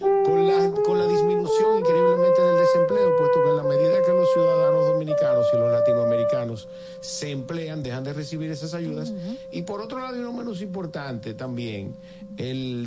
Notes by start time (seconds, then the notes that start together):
0.01 G4
0.72 G#4
1.46 A4
1.81 B4
2.16 C5
2.88 B4
3.61 C5
5.07 D5
6.51 C5